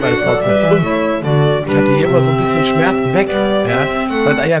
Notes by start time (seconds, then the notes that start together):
0.00 D4 F#4 A4 F#5
0.18 F#3 A4 D5
0.40 G3 B4 E5
0.61 E3
0.81 A3 E4 C#5
1.22 D3 F#4 A4 D5
1.64 G3 D4 G4 B4
2.03 C3 C4 E5
2.45 C4
3.27 G3 B3 D5
3.67 C4 E5
4.09 A3 A4 F#5